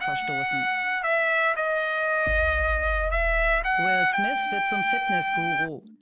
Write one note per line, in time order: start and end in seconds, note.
0.00 1.03 F#5
1.03 1.55 E5
1.56 3.10 D#5
3.10 3.62 E5
3.63 4.13 F#5
4.13 5.68 G5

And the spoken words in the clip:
verstoßen. Will Smith wird zum Fitnessguru.